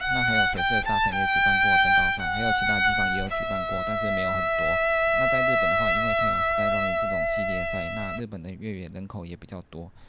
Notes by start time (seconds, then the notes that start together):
0.00 F#5
0.57 G5
0.84 A5
1.12 G5
2.18 F#5
3.30 E5